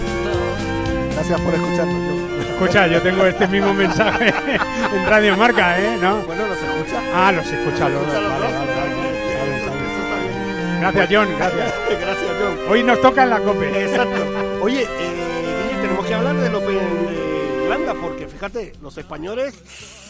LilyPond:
<<
  \new Staff \with { instrumentName = "violin" } { \time 4/4 \tempo 4 = 105 g''2 a''2 | f''2 g''2 | a''4 ais''2 g''4 | gis''2 g''2 |
gis''4 f''4 g''2 | f''4 g''8 f''8 dis''4 d''4~ | d''2 e''8 f''16 g''16 f''8 e''8 | d''2 c''2 | }
  \new Staff \with { instrumentName = "violin" } { \time 4/4 cis''8 c''8 ais'8 c''2~ c''8 | d''2 ais'2 | c''4 d''2 ais'4 | c''4 ais'2 c''4~ |
c''4 ais'2~ ais'8 c''8 | d''2 c''4 b'4~ | b'2 c''2~ | c''4 b'4 g'2 | }
  \new Staff \with { instrumentName = "viola" } { \time 4/4 f'4 e'4 f'2~ | f'2 dis'2~ | dis'4 f'2 dis'4~ | dis'4 f'4 dis'2~ |
dis'4 d'4 dis'2 | ais'8 gis'8 g'2.~ | g'2. c'4 | a'4 g'8 f'8 dis'2 | }
  \new Staff \with { instrumentName = "cello" } { \time 4/4 ais4 c'4 f2 | ais2 dis4 dis'8 d'8 | c'4 ais2 dis'8 cis'8 | c'4 d'4 dis'4 c'4 |
gis2 g8 f8 dis8 gis8 | ais4 b4 c'4 g4~ | g2 c'8 b8 a8 g8 | f4 g4 c'2 | }
>>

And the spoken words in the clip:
Gracias por escucharnos, John. Escucha, yo tengo este mismo mensaje en Radio Marca, ¿eh? ¿No? Bueno, ¿nos escucha? Ah, los escucha los escucha los Vale, dos, vale, o sea vale, que vale. Está bien, eso- está bien. eso está bien. Gracias, John, gracias. Gracias, John. Hoy nos toca en la COPE. Exacto. Oye, eh, Guille, tenemos que hablar del Open de Irlanda, porque fíjate, los españoles...